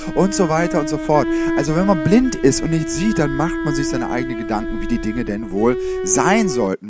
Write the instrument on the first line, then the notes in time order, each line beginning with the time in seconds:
viola
0.00 D#4
1.12 E4
1.67 D#4
2.23 E4
5.56 F#4